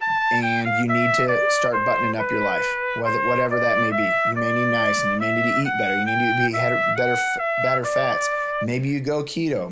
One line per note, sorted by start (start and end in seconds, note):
0.00 0.42 A5
0.42 0.63 G5
0.64 0.86 F5
0.88 1.27 E5
1.27 1.71 D5
1.72 2.16 C5
2.18 3.04 B4
3.04 3.48 C5
3.50 3.91 D5
3.91 4.34 E5
4.35 5.20 D5
5.20 5.63 E5
5.64 6.06 F#5
6.06 6.49 G5
6.52 6.95 E5
6.95 7.38 F#5
7.38 7.82 E5
7.83 8.70 D5